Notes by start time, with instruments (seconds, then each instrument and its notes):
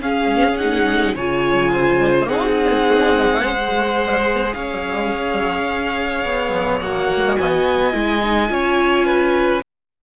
0.00 viola C#4, cello C#4, violin G#4 F5
0.57 viola D#4, violin F#5
1.14 cello C#3, viola F4, violin C#5 G#5
1.71 violin C5
2.27 cello C4, viola D#4, violin G#4 F#5
3.41 cello G#3, viola G#4, violin C5
4.53 cello C#4, violin C#5 F5
6.24 cello B3
6.80 cello A#3, viola F#4, violin F#5
7.37 cello B3, violin D#5 G#5
7.92 cello G#3, viola E4
8.24 viola D#4
8.48 cello C#4, viola F4, violin C#5
9.05 violin B4